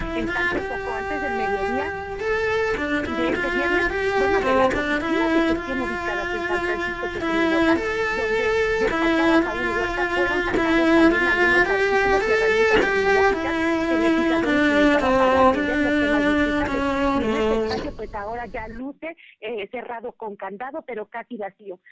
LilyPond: \new Staff \with { instrumentName = "cello" } { \time 4/4 \tempo 4 = 108 e'8 f'8 g'2. | a'4 d'8 e'8 f'4 g'4 | c'8 d'8 e'4 f'2~ | f'4 e'4 a'2 |
e'4 f'2 e'4 | f'4 g'4 a'4 g'4 | e'2 d'4 c'4 | d'2 cis'4 a4 | }